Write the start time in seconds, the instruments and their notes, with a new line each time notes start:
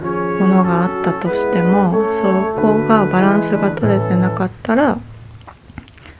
0.00 tuba F3, trombone C#4, horn G#4, trumpet C#5
0.61 tuba F#3, horn F#4, trumpet A4
1.24 tuba G#3, trombone B3, horn E4, trumpet B4
1.59 horn D4
1.88 tuba A3, trombone A3, horn C#4, trumpet C#5
2.53 tuba D3, horn F#4, trumpet B4
3.14 tuba E3, trombone G#3, horn E4
3.48 horn D4
3.78 tuba A2, trombone E3, horn C#4, trumpet A4